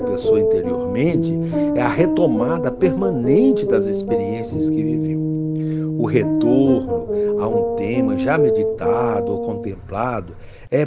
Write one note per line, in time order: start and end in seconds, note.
0.00 0.21 B3
0.23 0.63 A3
0.63 1.06 B3
1.08 1.51 E3
1.52 1.94 D4
1.96 2.34 D#4
2.34 2.77 B3
2.81 3.01 C4
3.01 3.22 A#3
3.23 3.65 G#3
3.65 4.07 G3
4.07 4.50 A#3
4.51 6.21 D#3
6.21 6.41 D#4
6.41 6.63 D4
6.66 6.87 C4
6.87 7.06 A#3
7.06 7.49 G#3
7.50 7.93 A#3
7.93 8.34 C4
8.34 8.77 A3
8.81 9.67 A#3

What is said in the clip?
pessoa interiormente é a retomada permanente das experiências que viveu. O retorno a um tema já meditado ou contemplado é,